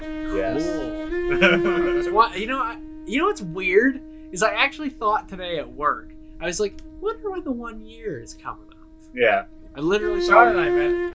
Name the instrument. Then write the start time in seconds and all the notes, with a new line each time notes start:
viola
0.00 D#4
1.10 F4
2.19 D#4
10.01 F4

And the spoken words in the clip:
Yes. Cool. That's why you know I, you know what's weird is I actually thought today at work I was like wonder when the one year is coming up. yeah. I literally Shawn thought and I met meant